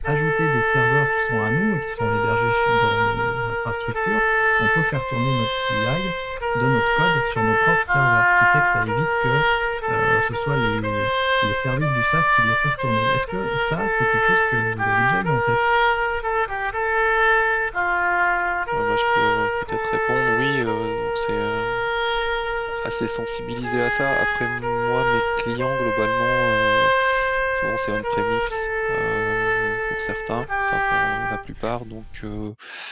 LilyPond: \new Staff \with { instrumentName = "oboe" } { \time 4/4 \tempo 4 = 61 a'2 ais'2 | a'4 c''4. ais'4 a'8 | f'4 ais'4 a'8 ais'8 c''4 | d''4 c''8 ais'8 a'4 g'8 ais'8~ |
ais'8 a'16 g'16 a'4 f'4 ais'4 | a'4 ais'2. | gis'4 ais'4 c''2~ | c''8 ais'8 a'2 g'4 | }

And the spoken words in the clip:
ajouter des serveurs qui sont à nous et qui sont hébergés dans nos infrastructures, on peut faire tourner notre CI de notre code sur nos propres serveurs, ce qui fait que ça évite que euh, ce soit les, services du SaaS qui les fassent tourner. Est-ce que ça, c'est quelque chose que vous avez déjà eu en tête? Euh, bah, je peux peut-être répondre oui. Euh, donc c'est assez sensibilisé à ça. Après, moi, mes clients, globalement, euh, souvent c'est on-premise euh, pour certains, pas pour la plupart. Donc, euh,